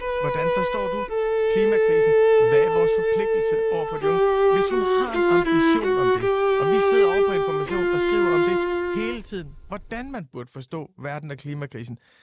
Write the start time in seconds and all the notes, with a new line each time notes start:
0.00 B4
1.08 A4
4.01 G4
4.70 F#4
5.14 F4
5.45 E4
5.83 F#4
6.20 G4
7.69 F4